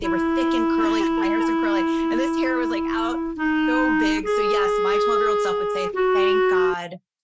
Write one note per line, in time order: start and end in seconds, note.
0.02 3.36 E4
3.36 4.21 D#4
4.23 5.92 G#4
5.93 6.74 F#4